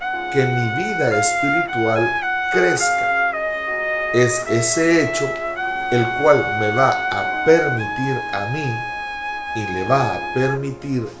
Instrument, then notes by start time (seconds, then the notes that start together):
trumpet
0.00 F#5
1.11 F5
1.68 F#5
1.95 G#5
2.22 F#5
2.79 F5
3.33 D#5
4.45 E5
5.56 F#5
7.78 G#5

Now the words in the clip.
que mi vida espiritual crezca. Es ese hecho el cual me va a permitir a mí y le va a permitir